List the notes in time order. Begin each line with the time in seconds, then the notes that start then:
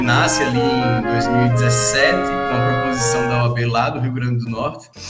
0.00 G#3 D#4 C5 G#5
0.51 A#3 C#4 A#4 F#5
0.77 C4 D#4
1.01 C#4 F4 G#4 F5
1.22 F#4 A#4
1.48 G#3 G#4 C5 D#5
1.97 C#4 C#5 F5
2.48 C4
2.94 A#3 A#4 G5